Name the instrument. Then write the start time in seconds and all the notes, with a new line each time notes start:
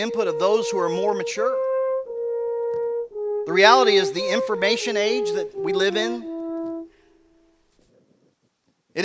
horn
0.00 A#4
1.35 C5
2.06 A#4
3.11 G#4
3.45 G4
4.15 C5
4.50 A#4
4.79 G#4
5.53 G4
5.86 F4
6.19 E4